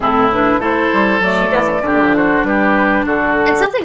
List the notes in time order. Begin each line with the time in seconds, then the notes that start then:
0.00 A2 C4 E4 A4
0.32 D4 B4
0.58 A3 E4 A4 C5
0.93 G3
1.20 F#3 A3 D5
1.53 E3
1.81 D3 D4 G4
2.16 F#4 C5
2.43 G3 G4 B4
3.05 D3 F#4 A4